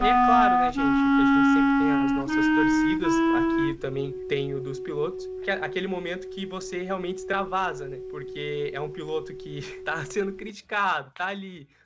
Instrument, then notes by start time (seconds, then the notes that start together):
clarinet
0.00 B3
0.75 C#4
2.25 D#4
3.00 E4
3.75 F#4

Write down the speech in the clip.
E é claro, né, gente, que a gente sempre tem as nossas torcidas, aqui também tem o dos pilotos, que é aquele momento que você realmente extravasa, né? Porque é um piloto que tá sendo criticado, tá ali